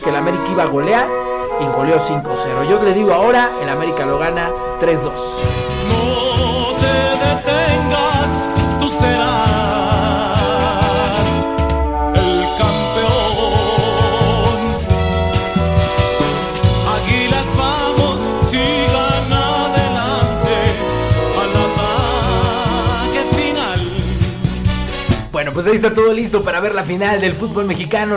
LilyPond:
<<
  \new Staff \with { instrumentName = "flute" } { \time 4/4 \tempo 4 = 81 cis''4 dis''4 f''4 fis''4 | dis''1~ | dis''4 e''8 fis''8 g''2 | fis''2 g''4 e''4 |
fis''4 e''4 fis''2 | e''4 d''4 cis''2 | b'4 e''4 fis''4 e''4 | dis''4 cis''2 b'4 | }
  \new Staff \with { instrumentName = "saxophone" } { \time 4/4 gis'8 ais'8 b'2 cis''4 | b'1~ | b'4 a'4 b'4 a'4~ | a'2 b'4 a'4~ |
a'4 b'4 cis''2 | ais'4 b'2 ais'4 | fis'4 b'4 ais'4 gis'4 | fis'8 b'4. ais'4 fis'4 | }
  \new Staff \with { instrumentName = "saxophone" } { \time 4/4 e'4 fis'4 gis'4 fis'4~ | fis'1~ | fis'4 e'4 d'4 e'4 | d'4 cis'4 d'4 e'4 |
d'2 cis'2 | fis'2.~ fis'8 e'8 | d'8 cis'8 b4 cis'4 b8 cis'8 | dis'8 fis'8 gis'4 fis'8 e'8 dis'4 | }
  \new Staff \with { instrumentName = "bassoon" } { \time 4/4 cis'4 b4 ais8 gis8 ais4 | b1~ | b4 c'4 b4 cis'4 | d'4 cis'4 b4 cis'4 |
d'4 gis4 ais2 | fis4 b4 fis2 | b8 a8 gis4 fis4 gis8 ais8 | b8 dis8 e8 cis8 fis4 b,4 | }
>>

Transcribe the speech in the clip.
que el América iba a golear y goleó 5-0. Yo le digo ahora, el América lo gana 3-2. No Bueno, pues ahí está todo listo para ver la final del fútbol mexicano.